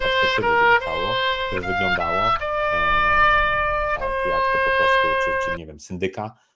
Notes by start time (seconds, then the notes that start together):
0.00 C5
0.41 A#4
0.80 C5
1.62 F5
1.99 E5
2.40 D5
4.00 C5